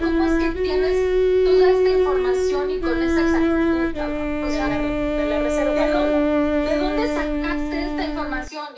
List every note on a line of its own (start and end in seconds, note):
0.00 0.55 E4
0.55 2.81 F#4
2.81 3.94 E4
3.94 8.46 D4